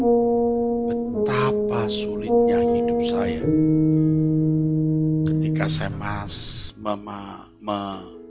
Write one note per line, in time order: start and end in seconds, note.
0.00 1.13 A#3
1.13 2.26 G#3
2.26 3.40 A#3
3.43 5.70 D#3